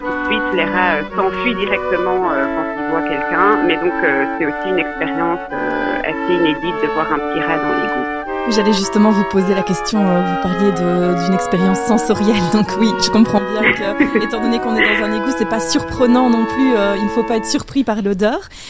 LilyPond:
<<
  \new Staff \with { instrumentName = "flute" } { \time 4/4 \tempo 4 = 109 b'2 cis''4 d''4 | e''4 fis''2 g''4 | fis''2 g''4 a''4~ | a''4 fis''2 g''8 a''8 |
ais''4 gis''4 g''4 gis''8 fis''8 | f''4 fis''4 gis''4 ais''4 | gis''2 fis''4 gis''4~ | gis''4 a''2. | }
  \new Staff \with { instrumentName = "oboe" } { \time 4/4 fis'4 b'4 ais'4 b'4 | a'1~ | a'2 b'4 a'4 | cis''4 d''2 c''4 |
cis''4 c''8 d''8 dis''2 | cis''2 b'4 ais'4 | dis''4 cis''4. b'4.~ | b'4 cis''2. | }
  \new Staff \with { instrumentName = "clarinet" } { \time 4/4 d'2 fis'2 | e'4 d'2 e'4 | d'4 cis'4 d'4 e'4 | a'2. g'4~ |
g'4 gis'4 ais'4 gis'4~ | gis'4 cis'8 dis'8 f'4 fis'4~ | fis'4 e'4 fis'4 e'4~ | e'1 | }
  \new Staff \with { instrumentName = "bassoon" } { \time 4/4 b4 g4 fis4 b4 | cis'4 d'2 cis'4 | d'4 cis'4 b4 cis'4 | a4 d'2 dis'4 |
e'4 f'4 dis'8 cis'8 c'4 | cis'8 b8 ais4 gis4 fis4 | b4 cis'4 dis'4 e'4 | e4 a2. | }
>>